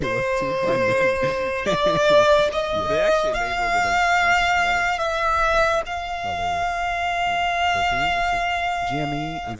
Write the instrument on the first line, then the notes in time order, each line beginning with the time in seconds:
violin
0.02 C5
1.65 D5
2.52 D#5
3.33 F5
4.98 E5
5.86 F5